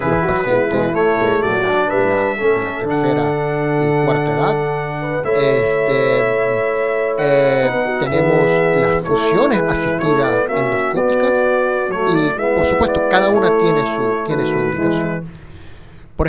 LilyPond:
<<
  \new Staff \with { instrumentName = "trumpet" } { \time 4/4 \tempo 4 = 126 b'2 cis''4 d''4 | e''2 fis''2~ | fis''2. e''4~ | e''2. fis''4~ |
fis''4 e''2 cis''4 | b'4 cis''8 d''8 e''4 d''4~ | d''4 cis''8 d''8 e''4 d''4 | cis''2 b'2 | }
  \new Staff \with { instrumentName = "horn" } { \time 4/4 gis'8 fis'8 e'2 fis'4 | b'4 a'2.~ | a'2~ a'8 b'8 cis''4~ | cis''1 |
b'8 fis'8 gis'2 e'4~ | e'2 fis'2~ | fis'2 e'2~ | e'2 fis'4 e'4 | }
  \new Staff \with { instrumentName = "trombone" } { \time 4/4 e'4 b8 gis8 a4. d'8~ | d'4 cis'4 d'2~ | d'2. e'4~ | e'1 |
dis'4 b2 a4 | e4 a8 b8 cis'4 b4~ | b4 a4 b2 | a2. gis4 | }
  \new Staff \with { instrumentName = "tuba" } { \time 4/4 e8 fis8 gis8 e8 a8 gis8 fis4 | g4 a4 d2~ | d2. a4~ | a1 |
b4 e2 a4 | gis4 a4 ais4 b4~ | b4 fis4 gis2 | a2 dis4 e4 | }
>>